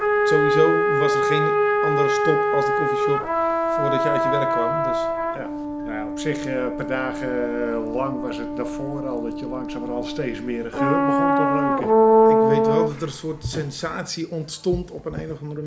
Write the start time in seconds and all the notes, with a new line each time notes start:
0.00 G#4
3.23 E4
5.37 D4
10.74 C#4
11.83 A3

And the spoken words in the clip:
Sowieso was er geen andere stop als de koffieshop voordat je uit je werk kwam. Dus Ja. Nou ja, op zich, eh, per dagen eh, lang was het daarvoor al dat je langzamerhand steeds meer een geur begon te reuken. ik weet wel dat er een soort sensatie ontstond op een, een of andere Oh,